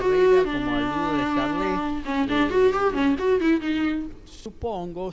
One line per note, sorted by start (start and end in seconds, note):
0.00 0.44 F#4
0.44 2.02 D4
2.05 2.27 C#4
2.28 2.50 D4
2.50 2.72 F#4
2.72 2.93 G4
2.93 3.16 C#4
3.18 3.40 F#4
3.40 3.61 E4
3.61 4.06 D#4